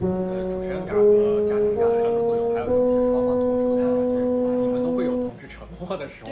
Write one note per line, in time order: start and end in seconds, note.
0.00 0.89 F#3
0.89 1.76 G#3
1.76 2.64 A#3
2.67 5.30 B3